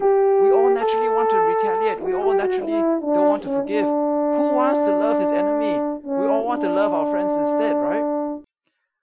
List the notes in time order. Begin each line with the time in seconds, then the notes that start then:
0.00 G4
0.80 A4
2.04 F#4
2.22 G4
2.41 F#4
2.63 E4
3.01 D4
3.44 C#4
3.63 D4
6.03 C#4
6.46 D4